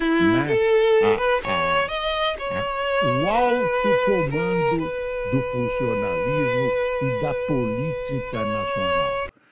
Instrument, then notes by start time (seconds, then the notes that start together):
violin
0.00 E4
0.47 A4
1.17 B4
1.43 C#5
1.88 D#5
2.38 C#5
3.32 B4
4.30 A#4
4.79 B4
8.33 C#5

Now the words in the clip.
né, a, a, a, o alto comando do funcionalismo e da política nacional.